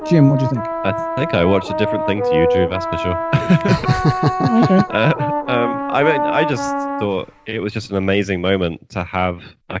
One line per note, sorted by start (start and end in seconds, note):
0.00 0.55 D#4
0.55 1.64 E4
1.66 2.15 D#4
2.15 2.70 B3
2.73 3.82 E4
3.83 4.89 F#4
4.89 5.16 E4
5.17 5.44 D4
5.44 5.99 C#4
6.00 6.53 D4
6.53 7.08 C#4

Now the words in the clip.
Jim, what do you think? I think I watched a different thing to you, Drew. That's for sure. Okay. Uh, um, I mean, I just thought it was just an amazing moment to have a